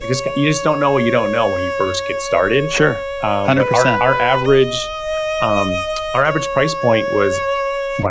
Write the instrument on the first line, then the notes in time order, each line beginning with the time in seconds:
violin
0.00 C#5
3.59 B4
4.45 D#5
6.25 C#5